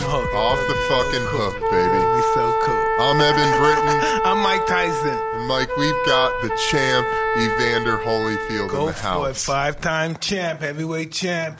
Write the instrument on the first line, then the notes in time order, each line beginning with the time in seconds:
oboe
0.00 B4
1.61 A4
5.68 B4
6.48 A4